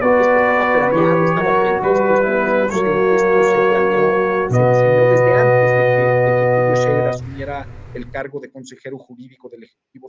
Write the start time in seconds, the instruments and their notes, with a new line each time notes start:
0.00 tuba B3, trombone F#4, horn B4, trumpet D5
0.90 tuba E3, trombone G4, trumpet C#5
1.35 tuba F#3, trombone F#4, horn A#4
1.82 tuba G3, trumpet B4, horn B4
2.22 horn B3, trombone E4
2.70 tuba F#3, trombone A#3, horn F#4, trumpet C#5
4.49 tuba B2, trombone B3, trumpet D#5